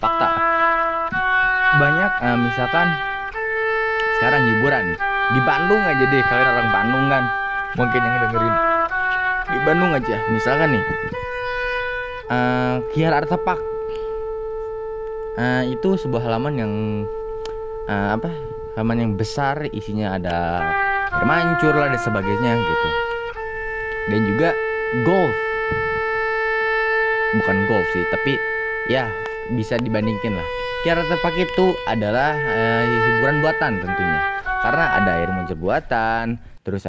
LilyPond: \new Staff \with { instrumentName = "oboe" } { \time 4/4 \tempo 4 = 54 e'4 fis'4 g'4 a'4~ | a'8 g'2~ g'8 fis'8 e'8 | fis'8 g'8 a'4 b'4 a'4~ | a'1~ |
a'2~ a'8 g'8 f'4 | ais'4 a'2.~ | a'2. b'4~ | b'4 a'4. g'8 fis'4 | }